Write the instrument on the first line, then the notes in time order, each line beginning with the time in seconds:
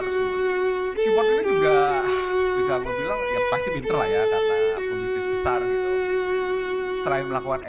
violin
0.00 F#4
0.95 A4
1.43 G4
1.90 F#4
2.84 B4
3.83 A4
4.77 F#4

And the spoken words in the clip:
tersebut. Si Ford ini juga bisa gue bilang ya pasti pinter lah ya karena pebisnis besar gitu. Selain melakukan